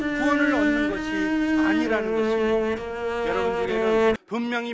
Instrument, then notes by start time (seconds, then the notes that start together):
cello
0.00 D4
0.94 D#4
1.85 A3
2.77 A#3
3.68 A3